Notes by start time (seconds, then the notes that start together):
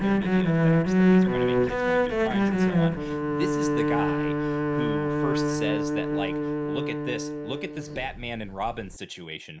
0.00 G3
0.24 F#3
0.44 E3
0.85 F#3
1.26 B2
1.69 B3
2.09 A3
2.32 G3
2.52 F#3
2.72 E3
2.95 D3